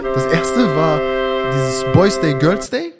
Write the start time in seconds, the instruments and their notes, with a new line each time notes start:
0.00 bassoon C4, clarinet G4, oboe C5, flute E5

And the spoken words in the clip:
Das erste war dieses Boys Day, Girls Day.